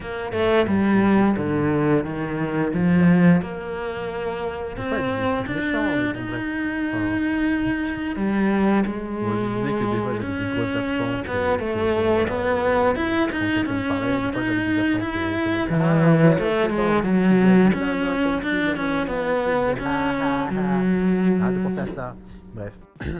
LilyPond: \new Staff \with { instrumentName = "cello" } { \time 4/4 \tempo 4 = 88 ais8 a8 g4 d4 dis4 | f4 ais2 c'4 | d'4 dis'2. | g4 gis2 cis'4~ |
cis'8 b8 a4 b4 e'8 dis'8 | cis'4 dis'4 e'4 e4 | a8 gis8 fis4 cis'4 d'8 cis'8 | b4 cis'4 fis2 | }